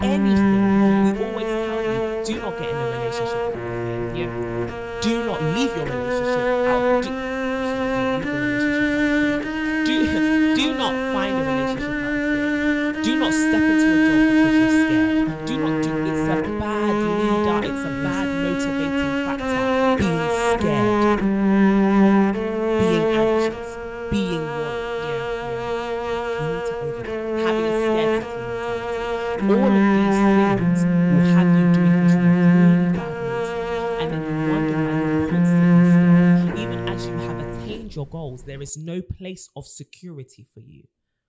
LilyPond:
\new Staff \with { instrumentName = "cello" } { \time 4/4 \tempo 4 = 51 g4 a4 ais4 ais,4 | ais4 b4 c'4 d'4 | dis'4 c'4 d'4 dis'4~ | dis'4 dis4 gis4 cis'4~ |
cis'8 c'8 ais8 gis8 g4 a4 | ais2. a4 | ais4 g4 f2 | ais4 dis4 f4 ais,4 | }